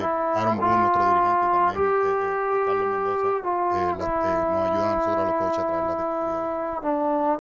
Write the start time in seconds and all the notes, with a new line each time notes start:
0.00 E4
0.60 F4
1.74 G4
3.43 F4
3.99 E4
6.82 D4